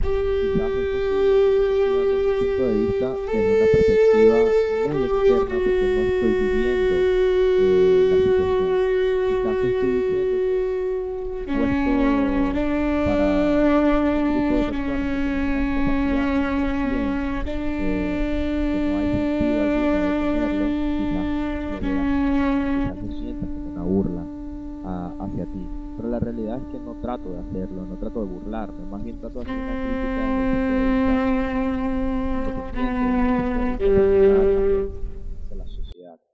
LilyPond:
\new Staff \with { instrumentName = "viola" } { \time 4/4 \tempo 4 = 55 g'2. a'4~ | a'8 g'8 fis'2.~ | fis'2~ fis'8 cis'4 d'8~ | d'4. cis'2~ cis'8 |
d'1 | cis'4 d'2.~ | d'2. c'4~ | c'2 b4 g4 | }